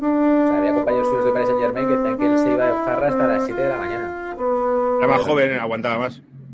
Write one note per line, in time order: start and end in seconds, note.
0.00 0.86 D4
0.86 1.73 B3
1.74 2.17 C4
2.17 2.59 D4
2.59 3.03 E4
3.06 3.49 C4
3.49 4.36 F4
4.36 5.23 B3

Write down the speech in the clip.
O sea, había compañeros suyos de Paris Saint Germain que decían que él se iba de farra hasta las 7 de la mañana. Era más joven, aguantaba más.